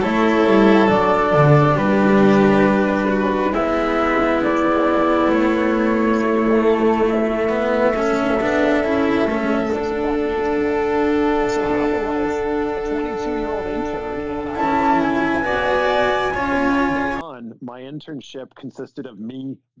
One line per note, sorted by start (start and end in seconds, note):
0.00 0.45 A3
0.00 0.87 E4
0.00 1.74 A4
0.00 0.90 C#5
0.45 0.89 G3
0.87 1.33 F#3
0.87 3.52 D4
0.87 1.77 D5
1.33 1.75 D3
1.74 3.51 G3
1.74 3.06 G4
1.74 3.53 B4
3.09 3.52 F#4
3.51 5.28 G#3
3.51 6.19 B3
3.51 7.93 E4
3.51 4.42 E5
4.43 5.31 D5
5.28 8.37 A3
5.28 6.62 C#5
6.19 7.49 A3
6.62 7.06 A4
7.08 9.73 E5
7.49 7.93 B3
7.95 8.40 C#4
7.95 15.44 A4
8.40 8.81 B3
8.40 8.84 D4
8.81 9.25 C#4
8.81 9.28 E4
9.25 9.69 A3
9.25 9.70 C#4
9.70 14.54 D4
9.70 14.55 D4
9.70 14.56 F#5
14.54 15.42 C#4
14.54 15.42 E4
14.54 15.00 A5
15.01 17.21 G#5
15.42 16.30 B3
15.42 16.31 F#4
15.42 16.33 D5
16.33 17.21 C#4
16.33 17.21 F4
16.33 17.21 C#5